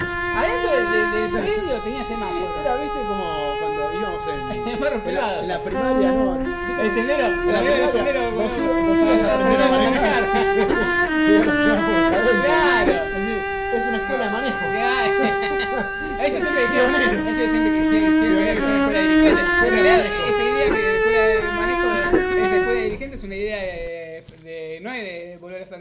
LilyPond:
\new Staff \with { instrumentName = "cello" } { \time 4/4 \tempo 4 = 84 f'2 gis'2~ | gis'1 | c'4 f'2. | e'4 c'4 g'4 f'8 dis'8 |
d'8 e'8 f'4 g'2~ | g'2. f'4 | dis'2 cis'8 dis'8 f'8 fis'8 | gis'4 a'4 f'4 fis'4 | }